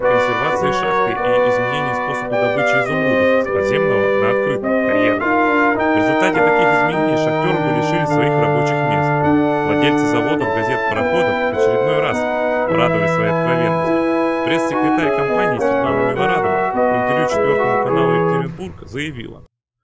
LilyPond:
<<
  \new Staff \with { instrumentName = "trumpet" } { \time 4/4 \tempo 4 = 104 d''4 cis''4 d''2 | g''8 f''8 dis''4 d''2 | dis''4 f''4 g''4 f''4 | g''2 f''2 |
fis''2 a''4 g''4 | fis''2 e''4 gis''4~ | gis''2. fis''8 e''8 | fis''8 e''8 dis''4 e''4 cis''4 | }
  \new Staff \with { instrumentName = "horn" } { \time 4/4 b'4. ais'8 b'2 | d''4 c''4 b'2 | c''4 ais'2.~ | ais'2 a'2~ |
a'2. b'4 | c''4 b'2.~ | b'2 e''8 dis''8 cis''8 b'8 | ais'4 b'2. | }
  \new Staff \with { instrumentName = "trombone" } { \time 4/4 fis'1 | g'1~ | g'4 f'4 dis'4 d'4 | dis'4 d'2.~ |
d'2 e'2~ | e'4 dis'4 e'2~ | e'4. fis'8 gis'4 cis'4 | fis'2 e'8 fis'8 gis'4 | }
  \new Staff \with { instrumentName = "tuba" } { \time 4/4 b4 fis4 b2~ | b4 c'4 g2 | c'8 d'8 dis'8 d'8 dis'4 ais4 | dis2 d2 |
d'2 cis'4 b4 | a4 b4 e2 | e'4. dis'8 cis'8 b8 ais8 gis8 | fis4 b4 gis4 e4 | }
>>